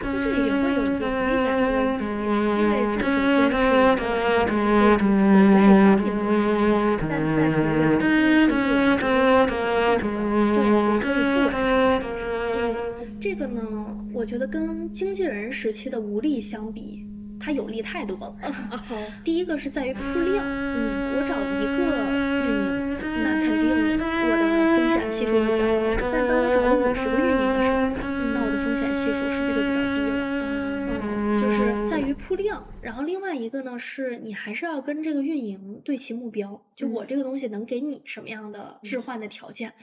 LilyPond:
\new Staff \with { instrumentName = "cello" } { \time 4/4 \tempo 4 = 60 cis'4 c'4 gis4 cis'8 c'8 | ais8 gis8 g4 gis4 dis4 | dis'8 cis'8 c'8 ais8 gis4 cis'8 c'8 | ais4 gis2.~ |
gis1 | cis'2. dis'4 | e'4 a4 b4 c'4 | cis'2. gis4 | }